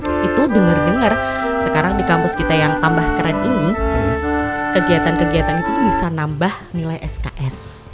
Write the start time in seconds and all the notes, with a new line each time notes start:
0.00 D4 F4 A4 C5
0.47 B3 D4 G4 D5
0.94 C4 E5
1.41 A#3
1.85 A3 A4 F#5
2.32 B3 D4 G4 G5
2.80 A3 F#4 F#5
3.24 G3 B4 E5
3.73 A3 C#4 A4
4.19 D3 D4 F#5
5.13 D4
5.37 G5
5.60 C#4 E4 A5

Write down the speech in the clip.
itu dengar-dengar sekarang di kampus kita yang tambah keren ini hmm. kegiatan-kegiatan itu tuh bisa nambah nilai SKS.